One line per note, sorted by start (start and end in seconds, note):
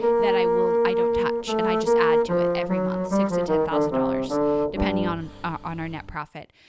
0.00 1.43 A#3
1.47 1.84 A3
1.84 2.25 A#3
2.28 2.68 F3
2.68 3.09 F#3
3.09 3.29 G3
3.29 3.46 F3
3.46 3.67 D#3
3.70 3.89 D3
3.89 4.28 C3
4.28 4.69 D3
4.74 5.15 G2